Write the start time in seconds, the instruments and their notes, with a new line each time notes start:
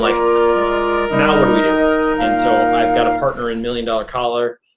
0.00 bassoon A#3, clarinet F4, oboe A#4, flute D5
0.55 bassoon G#3
1.09 bassoon G3, clarinet D#4, flute D#5
1.62 bassoon D#3
2.17 bassoon A#2, flute F5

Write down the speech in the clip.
like, now what do we do? And so I've got a partner in Million Dollar Collar